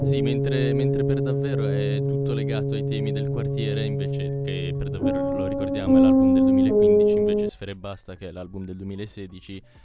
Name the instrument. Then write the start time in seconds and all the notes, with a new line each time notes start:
tuba
0.00 C#3
5.02 C#4
5.86 C4
6.67 G#3